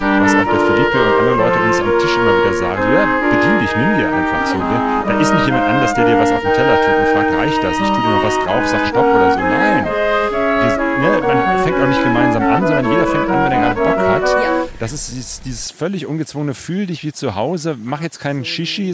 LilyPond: <<
  \new Staff \with { instrumentName = "flute" } { \time 4/4 \tempo 4 = 131 ais'2 c''2 | cis''2 c''4 ais'4~ | ais'2 gis'4 dis''4 | f''2 g''2 |
ais''2~ ais''8 gis''4 fis''8~ | fis''8 gis''4 dis''4 e''4 cis''8~ | cis''8 fis''4 gis''4. fis''8 e''8 | cis''4 fis''4 e''4 d''8 cis''8 | }
  \new Staff \with { instrumentName = "oboe" } { \time 4/4 g'8 a'8 ais'2 a'4 | ais'2 gis'2~ | gis'4 g'4 dis'4 ais'4 | c''4 ais'2.~ |
ais'8 dis''2 b'4 ais'8~ | ais'8 gis'4 c''4 cis''4 gis'8~ | gis'8 cis''4 b'4 gis'8 a'8 b'8 | cis''8 b'8 ais'8 b'8 cis''8 ais'8 fis'4 | }
  \new Staff \with { instrumentName = "clarinet" } { \time 4/4 d'4 f'4 g'4 f'4~ | f'2 dis'4 f'4 | dis'4. cis'8 c'4 dis'4~ | dis'4 d'4 dis'2~ |
dis'4. fis'4 dis'4 cis'8~ | cis'8 dis'4 gis'2 e'8 | dis'8 cis'8 fis'4 e'4 cis'8 d'8 | e'4. d'8 cis'8 fis'4 e'8 | }
  \new Staff \with { instrumentName = "bassoon" } { \time 4/4 g4 d4 dis4 f4 | ais2 c'4 d'4 | dis'2 gis4 g4 | gis4 ais4 dis2~ |
dis4 g8 dis'4 gis4 ais8~ | ais8 c'4 gis4 cis'4. | b8 ais8 fis8 cis'4 d'8 cis'8 b8 | a8 gis8 fis8 gis8 ais8 fis8 b4 | }
>>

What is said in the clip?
was auch der Felipe und andere Leute uns am Tisch immer wieder sagen, so ja, bedien dich, nimm dir einfach ja. so. Ne? Da ist nicht jemand anders, der dir was auf den Teller tut und fragt, reicht das? Ich tue dir noch ja. was drauf, sag Stopp oder so. Nein. Wir, ne, man fängt auch nicht gemeinsam an, sondern jeder fängt an, wenn er gerade Bock hat. Ja. Das ist dieses, dieses völlig ungezwungene, fühl dich wie zu Hause, mach jetzt keinen Shishi,